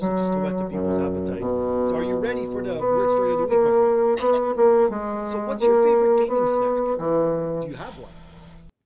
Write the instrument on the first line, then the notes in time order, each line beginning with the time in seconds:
bassoon
0.00 F#3
0.70 F#2
1.39 B2
2.78 B3
3.48 A#3
4.19 B3
4.56 A#3
4.89 G#3
5.59 A#3
6.27 B3
6.98 E3